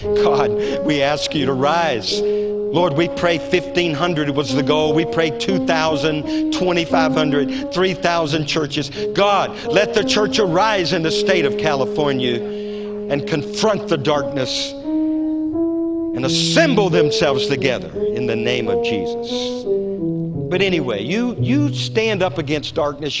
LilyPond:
\new Staff \with { instrumentName = "tuba" } { \time 4/4 \tempo 4 = 87 gis4 cis'4 fis4 gis4 | cis'2~ cis'8 c'8 ais4 | c'8 cis'8 dis'8 cis'8 c'4 cis'4 | cis4 gis4 ais8 c'8 cis'4 |
gis1~ | gis8 cis'4 dis'4 e'4 e8~ | e8 a8 gis8 fis8 gis4 ais4 | b8 g8 e8 cis8 fis4 b,4 | }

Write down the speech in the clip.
God, we ask you to rise. Lord, we pray 1,500 was the goal. We pray 2,000, 2,500, 3,000 churches. God, let the church arise in the state of California and confront the darkness and assemble themselves together in the name of Jesus. But anyway, you, you stand up against darkness.